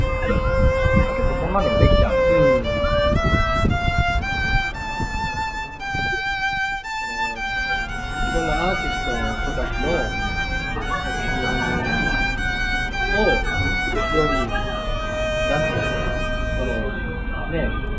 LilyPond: \new Staff \with { instrumentName = "violin" } { \time 4/4 \tempo 4 = 114 c''2. d''4 | c''4 d''4 e''4 f''4 | g''4 a''2 g''4~ | g''4 a''4 g''4 fis''4~ |
fis''2~ fis''8 g''4.~ | g''8 fis''2 g''4 fis''8~ | fis''8 g''4 fis''4 e''4 dis''8~ | dis''1 | }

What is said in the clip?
結構そんなんでもできちゃうんで。うん。人たちのを世に出す、その、ね、